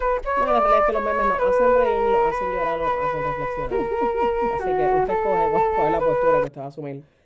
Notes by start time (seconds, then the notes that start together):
0.00 B4
0.24 C#5
0.46 D5
0.92 C#5
1.38 B4
1.84 A#4
2.31 B4
3.70 A#4
4.59 F#4
5.07 A4
5.99 B4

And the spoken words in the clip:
No, la realidad es que los memes nos hacen reír, nos hacen llorar o nos hacen reflexionar. Así que usted escoge cuál, cuál es la postura que usted va a asumir